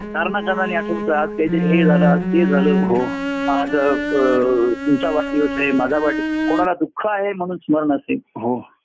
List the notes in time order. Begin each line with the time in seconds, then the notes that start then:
0.00 G#3
1.48 F3
2.21 F#3
2.98 C#4
3.67 D4
4.42 C#4
5.91 D#4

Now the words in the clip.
कारणाकारणाने आठवतं आज काहीतरी हे झालं आज ते झालं. हो. आज तुमचा वाढदिवस आहे माझा वाढ कोणाला दुःख आहे म्हणून स्मरण असेल हो.